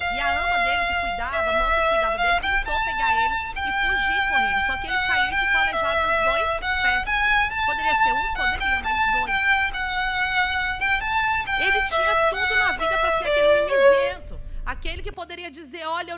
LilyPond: \new Staff \with { instrumentName = "violin" } { \time 4/4 \tempo 4 = 136 f''2. e''4~ | e''4 f''8 g''8 a''2 | g''2. fis''4 | g''4 e''2 fis''4 |
gis''4 a''2 fis''8 g''8 | a''4 g''4 fis''2~ | fis''8 g''8 a''4 g''4 e''4 | fis''4 e''4 d''4 cis''4 | }